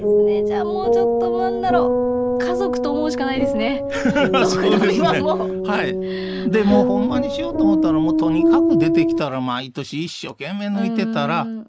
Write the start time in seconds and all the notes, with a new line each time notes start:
0.00 G#3
0.83 A#3
1.68 B3
3.37 C#4
4.19 F#3
6.69 B3
7.11 C#4
7.54 D#4
8.37 E4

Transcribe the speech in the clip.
ですね。じゃあもうちょっとなんだろう家族と思うしかないですね。そうですね。はもう。はい。でもうほんまにしようと思ったらもうとにかく出てきたら毎年一生懸命抜いてたらうん。